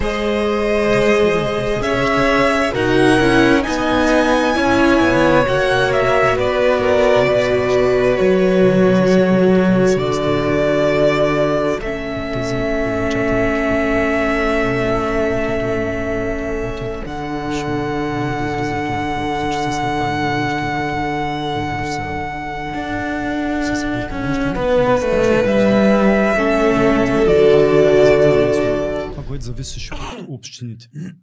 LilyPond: <<
  \new Staff \with { instrumentName = "violin" } { \time 4/4 \tempo 4 = 66 dis''2 e''4 fis''4 | gis''2 fis''8 e''8 d''4~ | d''4 cis''2 d''4~ | d''4 e''2.~ |
e''2~ e''8. fis''4~ fis''16~ | fis''1~ | fis''1 | e''2 d''2 | }
  \new Staff \with { instrumentName = "violin" } { \time 4/4 c''2 cis''4 ais'4 | dis''4 cis''2 b'8 ais'8 | b'2 a'2~ | a'1~ |
a'1~ | a'1~ | a'2. b'4~ | b'4 a'2. | }
  \new Staff \with { instrumentName = "viola" } { \time 4/4 gis'2. fis'8 e'8 | dis'4 e'4 fis'2~ | fis'1~ | fis'4 cis'2.~ |
cis'2~ cis'8. d'4~ d'16~ | d'1~ | d'1~ | d'4 cis'4 fis'2 | }
  \new Staff \with { instrumentName = "cello" } { \time 4/4 gis2 cis'4 dis'8 cis'8 | b4 cis'8 b8 ais4 b4 | b,4 fis2 d4~ | d4 a2.~ |
a2~ a8. d4~ d16~ | d1~ | d4 d'4. cis'8 b8 a8 | g4 a4 d2 | }
>>